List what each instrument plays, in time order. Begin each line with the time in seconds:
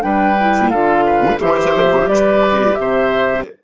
0.00 bassoon G3, clarinet D4, oboe B4, flute G5
0.39 clarinet E4
0.69 bassoon D3, clarinet F4, oboe A4, flute F5
1.05 oboe B4
1.38 bassoon E3, clarinet G4, oboe C5, flute E5
1.75 bassoon F3
2.07 bassoon G3, oboe B4, flute D5
2.74 bassoon C3, oboe C5, flute E5